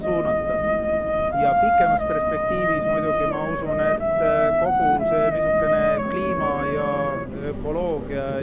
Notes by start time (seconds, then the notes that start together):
0.00 D#5
1.31 F5
1.98 D#5
3.31 C#5
3.64 D#5
3.99 E5
4.65 F#5
4.98 E5
5.31 D#5
5.97 C#5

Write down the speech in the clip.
suunata. ja pikemas perspektiivis muidugi ma usun, et äh, kogu see niisugune kliima ja ökoloogia